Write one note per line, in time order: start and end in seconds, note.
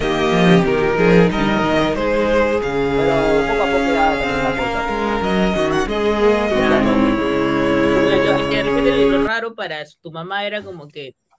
0.00 0.31 D#3
0.00 0.62 A#3
0.00 0.97 G4
0.00 0.64 D#5
0.31 0.63 F3
0.64 0.97 D#3
0.64 2.60 D#4
0.64 1.30 A#4
0.97 1.29 F3
0.97 1.29 G#4
1.31 1.62 G3
1.31 1.96 A#4
1.31 1.95 D#5
1.62 1.95 D#3
1.95 2.61 G#3
1.95 4.57 G#4
1.95 2.60 C5
2.60 3.26 C#3
2.60 6.18 C#4
2.60 5.22 F5
3.26 4.23 C#4
4.23 4.56 C4
4.57 4.88 A#3
4.57 5.55 A#4
4.88 5.21 G#3
5.21 5.53 F#3
5.21 5.71 D#5
5.55 5.86 D#3
5.55 5.88 F#4
5.71 5.88 F#5
5.86 6.51 G#3
5.86 6.50 G#4
5.86 6.84 D#5
6.18 6.51 A#3
6.50 7.17 G#2
6.50 7.17 C4
6.50 6.83 F#4
6.84 8.63 E4
6.84 9.27 C#5
7.17 9.27 C#3
7.17 8.64 G#3
8.64 9.27 C#4
8.64 9.27 G#4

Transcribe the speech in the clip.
Y pues así, pues, ¿no? Pero poco a poco ya cambiaron las cosas, pues, ¿no? Claro. Ya no, pues, ¿no? Lo- lo- es que de repente lo raro para tu mamá era como que